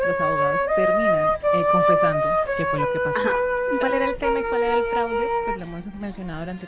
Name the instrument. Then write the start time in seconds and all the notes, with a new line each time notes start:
flute
0.00 C#5
0.67 D#5
1.42 D5
2.10 D#5
2.46 C#5
2.77 B4
4.21 A#4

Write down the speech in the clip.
los abogados terminan eh, confesando qué fue lo que pasó. ¿Cuál era el tema y cuál era el fraude? Pues lo hemos mencionado durante